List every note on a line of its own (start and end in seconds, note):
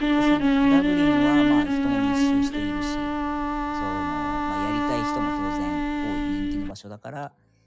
0.00 0.40 D4
0.40 0.81 C#4
0.81 1.65 D4
1.65 2.50 C#4
2.52 6.71 D4